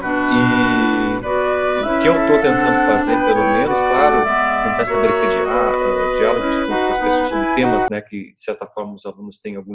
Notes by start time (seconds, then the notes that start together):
0.00 B2 D4 F#4 B4
1.21 B3 F#4 B4 D5
1.82 C#4 E4 E5
2.14 A4
2.41 C4 D4 F#5
3.06 B3 B4 G5
3.34 E4 C#5
3.63 F#4 D5 F#5
3.96 A3
4.24 G#3 B3 E5
4.86 A#3 F#4 C#5
5.44 D#5
5.50 B3 B4
6.37 C#4 E4
6.68 D#4 F#4 F#5
6.97 B3 D#4
7.29 E4 G#5
7.59 D#4 F#4 F#5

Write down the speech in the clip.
E o que eu estou tentando fazer, pelo menos, claro, tentar estabelecer diálogos com, as pessoas sobre temas né, que, de certa forma, os alunos têm algum